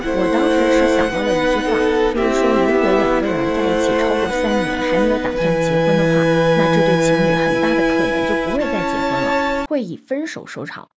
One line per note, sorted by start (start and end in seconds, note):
0.00 1.10 A3
0.00 1.10 E4
0.00 1.11 C5
0.00 2.14 F#5
1.10 2.17 B3
1.10 2.17 D#4
1.10 1.64 B4
1.65 2.15 A4
2.15 2.69 C4
2.15 4.29 E4
2.15 3.22 G4
2.15 3.23 E5
2.69 3.22 B3
3.23 4.29 A3
3.23 4.29 C5
3.23 5.36 F#5
4.29 5.36 B3
4.29 5.36 D#4
4.29 8.57 B4
5.36 7.52 E3
5.36 9.66 E4
5.36 8.58 G#5
7.52 8.60 E4
8.60 9.66 C#4
8.60 9.66 C#5
8.60 9.66 A5